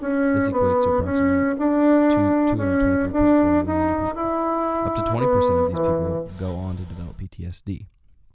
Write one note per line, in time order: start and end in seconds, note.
0.00 0.51 C#4
0.51 1.03 B3
1.04 1.55 C#4
1.58 2.57 D4
2.57 3.08 C#4
3.12 3.64 D4
3.66 4.15 D#4
4.15 5.17 E4
5.17 5.69 B3
5.72 6.24 E3